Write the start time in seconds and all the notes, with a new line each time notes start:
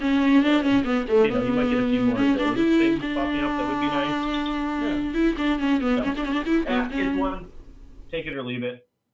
0.00 C#4
0.43 D4
0.62 C#4
0.84 B3
1.08 A3
1.29 B3
2.15 C#4
2.38 D4
2.55 E4
3.01 D4
5.14 E4
5.37 D4
5.59 C#4
5.81 B3
6.02 C#4
6.16 D4
6.25 C#4
6.32 D4
6.45 E4
6.67 B3
6.90 C#4